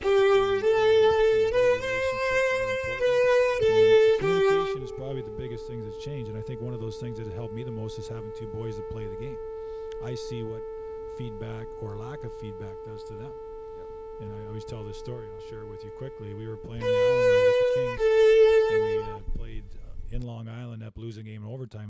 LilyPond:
\new Staff \with { instrumentName = "violin" } { \time 4/4 \tempo 4 = 100 g'4 a'4. b'8 c''4~ | c''4 b'4 a'4 g'4 | a'1~ | a'1~ |
a'1~ | a'1~ | a'1 | b'2 a'2 | }